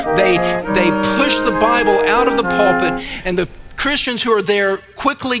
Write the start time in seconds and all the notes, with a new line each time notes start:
0.00 D#3 A#3 G4 D#5
0.33 F3 G#4
0.62 G3 D#4 A#4 C#5
1.21 G#3 C5
1.53 G#4
1.81 D#3 A#4
2.14 C#4 G4
2.41 F3 C4 F4 G#4